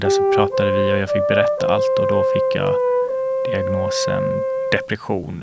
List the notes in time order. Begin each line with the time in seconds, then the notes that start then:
0.02 G4
0.50 C5
1.06 D5
1.58 C5
2.58 B4
3.07 C5